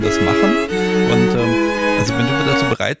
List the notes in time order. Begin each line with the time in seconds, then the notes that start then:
0.00 C#4 E4 G#4 E5
0.67 F#3 D#4 A4 F#5
1.37 G#3 E4 B4 G#5
1.74 D#4
2.04 A#3 C#4 C#5 F#5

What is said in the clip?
das machen. Und ähm, also wenn du dazu bereit